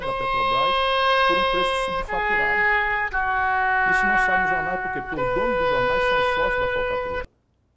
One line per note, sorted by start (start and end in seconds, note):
0.00 2.04 C5
2.07 3.11 G#4
3.11 5.17 F#4
5.17 7.24 B4